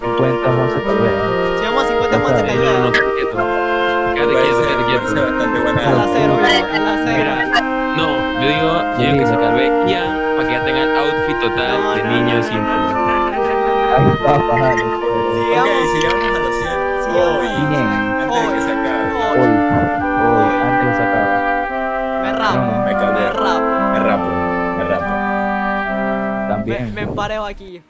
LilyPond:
<<
  \new Staff \with { instrumentName = "flute" } { \time 4/4 \tempo 4 = 72 d''4 dis''4 f''4 dis''4 | f''4 d''4 c''4 f''4 | g''2 f''2 | g''2. a''4 |
g''4 a''4 ais''2 | g''2. f''4 | g''4 f''4 e''4 d''4 | c''4 d''2 e''4 | }
  \new Staff \with { instrumentName = "oboe" } { \time 4/4 ais'1 | c''4 ais'4. a'8 ais'4~ | ais'4 c''2 ais'4~ | ais'2. dis''8 d''8 |
dis''2 d''2~ | d''4 c''4 ais'8 a'4. | g'2.~ g'8 f'8 | e'4 a'4 g'2 | }
  \new Staff \with { instrumentName = "clarinet" } { \time 4/4 f'4 g'4 gis'4 g'4 | f'2 dis'4 f'4 | dis'2. d'4 | dis'4. f'8 g'8 f'8 dis'8 f'8 |
g'4 f'2. | g'8 f'8 dis'4 e'4 d'4~ | d'2 c'4 b4 | c'2 b4 g4 | }
  \new Staff \with { instrumentName = "bassoon" } { \time 4/4 ais8 a8 g8 f8 dis8 d8 dis4 | a4 ais4 c'4 d'4 | dis'4 c'4 gis4 ais4 | dis2 dis'8 d'8 c'4 |
ais4 a4 ais2 | b4 c'4 cis'4 d'4 | b2 c'4 g4 | a8 g8 f4 g4 c4 | }
>>